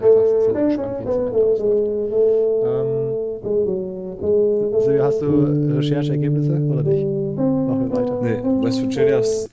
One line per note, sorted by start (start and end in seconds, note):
0.01 0.54 A3
0.54 0.76 D4
0.76 1.03 C#4
1.05 1.32 B3
1.32 1.58 A3
1.58 2.10 G#3
2.10 3.42 A3
3.44 3.65 G#3
3.65 4.18 F#3
4.21 4.72 G#3
4.72 5.24 A3
5.27 6.83 D3
6.83 7.36 G3
7.37 7.89 C4
7.90 8.43 B3
8.43 8.96 C4
8.96 9.46 A3